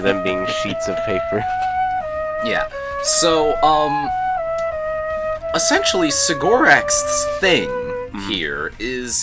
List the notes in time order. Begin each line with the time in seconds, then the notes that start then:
0.00 D#5
0.70 E5
1.36 F#5
2.00 D#5
2.71 C#5
3.05 D#5
3.36 E5
3.71 G#5
4.04 F#5
4.37 E5
4.71 D#5
5.41 E5
6.08 C#5
6.74 D5
7.42 B4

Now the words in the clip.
them being sheets of paper. yeah. So, um, essentially, Cegorach's thing here is